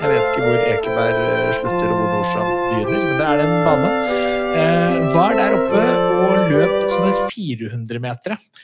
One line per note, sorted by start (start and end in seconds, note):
0.00 1.66 A3
0.00 0.42 A4
0.00 0.39 C5
0.00 0.81 F5
0.39 0.82 A#4
0.39 0.80 D5
0.82 1.63 E4
0.82 3.28 C5
0.82 1.64 G5
1.63 2.46 F3
1.63 2.83 F4
1.63 2.86 A5
2.46 2.86 F4
2.83 3.24 E4
2.83 3.24 G4
2.83 3.26 G5
3.24 3.65 D4
3.24 4.08 A4
3.24 5.27 D5
3.24 4.88 F5
3.68 4.05 C4
4.05 4.86 B3
4.05 5.29 G4
4.87 5.68 C4
4.87 5.70 E5
5.27 5.47 A4
5.27 6.48 C5
5.47 5.67 A#4
5.68 6.50 F3
5.68 6.49 A4
5.68 7.30 D5
6.48 7.30 G3
6.48 6.89 G4
6.48 7.29 B4
6.89 7.30 F4